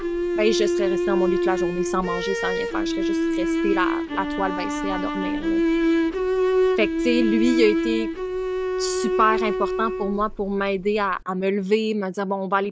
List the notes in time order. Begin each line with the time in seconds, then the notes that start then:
0.00 F4
2.03 A#4
2.71 E4
4.08 D4
5.42 E4
6.13 F#4
6.78 E4
8.16 F#4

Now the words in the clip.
ben, je serais restée dans mon lit toute la journée sans manger, sans rien faire. Je serais juste restée la, la toile baissée à dormir, là. Fait que, tu sais, lui, il a été super important pour moi pour m'aider à, me lever, me dire, bon, on va aller